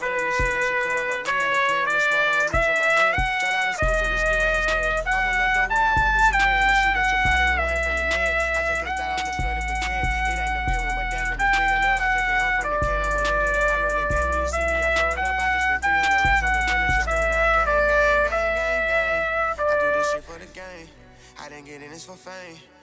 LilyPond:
\new Staff \with { instrumentName = "trumpet" } { \time 4/4 \tempo 4 = 95 b'2 cis''4 d''4 | e''4 fis''4 dis''2 | fis''4 a''4 g''4 fis''4 | e''2 fis''2~ |
fis''2 g''4 fis''4 | d''2. e''4 | fis''4 g''4 fis''4 e''4 | d''4 e''2 d''4 | }